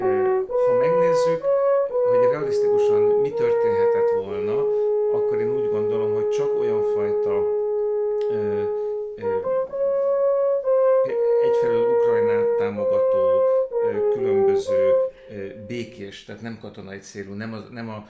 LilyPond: \new Staff \with { instrumentName = "horn" } { \time 4/4 \tempo 4 = 127 fis'4 b'2 cis''4 | b'4 gis'2 ais'4~ | ais'4 gis'2.~ | gis'1~ |
gis'2.~ gis'8 ais'8 | c''8 cis''2 c''4 ais'8~ | ais'2. c''4~ | c''4 ais'8 gis'8 g'4 c''4 | }